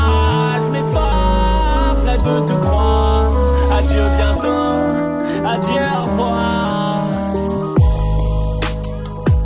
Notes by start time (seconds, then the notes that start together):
0.00 A3
1.10 F#3
1.64 C#3
2.22 D3
2.47 F#3
2.76 A3
3.31 B3
3.83 C#4
4.41 D4
5.51 F#3
6.04 G3